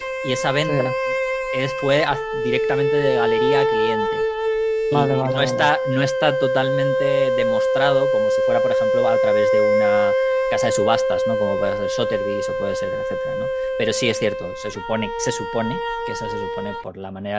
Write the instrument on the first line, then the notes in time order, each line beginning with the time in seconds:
violin
0.00 C5
2.10 A4
5.26 C5
14.75 A#4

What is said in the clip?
y esa venta es, fue directamente de galería a cliente. no, Está, no está totalmente demostrado como si fuera, por ejemplo, a través de una casa de subastas, ¿no? Como puede ser Sotheby's o puede ser, etcétera, ¿no? Pero sí es cierto, se supone, se supone, que esa se supone por la manera